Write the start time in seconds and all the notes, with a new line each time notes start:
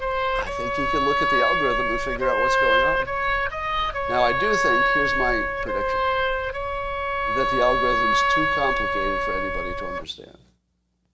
0.00 C5
0.45 C#5
2.20 C5
3.06 C#5
3.51 D#5
3.93 C#5
5.67 C5
6.53 C#5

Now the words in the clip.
I think he can look at the algorithm and figure out what's going on. Now, I do think, here's my prediction, that the algorithm's too complicated for anybody to understand